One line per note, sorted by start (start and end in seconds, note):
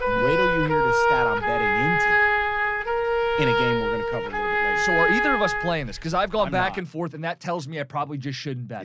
0.00 0.69 B4
0.69 1.41 A#4
1.41 2.85 G#4
2.85 4.29 A#4
4.32 5.76 G#4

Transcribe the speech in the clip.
Mhm. Wait till you hear the stat I'm betting into in a game we're going to cover a little bit later. So are either of us playing this? Because I've gone I'm back not. and forth, and that tells me I probably just shouldn't bet.